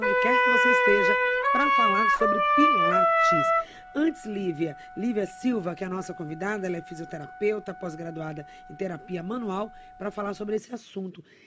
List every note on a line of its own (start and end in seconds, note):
0.01 1.43 B4
1.43 2.16 C#5
2.19 2.92 D5
2.92 3.65 E5
3.65 10.58 F#5